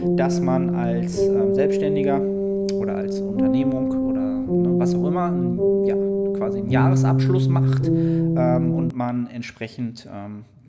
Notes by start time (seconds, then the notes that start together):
0.00 F3
1.15 G3
3.35 C4
4.47 F3
5.57 G3
6.69 C3
7.82 E3